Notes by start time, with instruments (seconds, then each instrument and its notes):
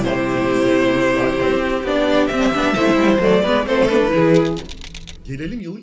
0.00 cello C3, viola E4, violin G4 C5
1.40 cello C4
1.83 cello B3, viola D4, violin D5
2.26 cello C4, violin E5
2.32 viola C4
2.54 cello B3, viola D4
2.74 cello A3, viola E4, violin C5
2.95 cello G3
3.19 cello F#3, viola A3, violin D5
3.42 cello G#3, viola B3, violin B4
3.65 cello A3, viola C4, violin A4 C5
3.88 viola D4, violin B4
4.12 cello E3, viola E4, violin G#4